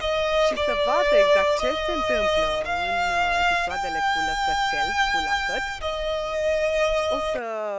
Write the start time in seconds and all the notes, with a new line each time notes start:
0.00 D#5
0.56 D5
1.58 D#5
2.64 F5
3.69 G5
5.80 D#5